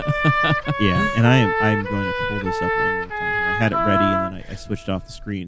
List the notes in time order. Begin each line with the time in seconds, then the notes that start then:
0.00 D5
0.63 C#5
1.23 A4
1.84 B4
2.44 A4
3.09 G#4
3.70 E4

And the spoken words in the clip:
yeah, and I am I'm going to pull this up one more time here. I had it ready, and then I, I switched off the screen.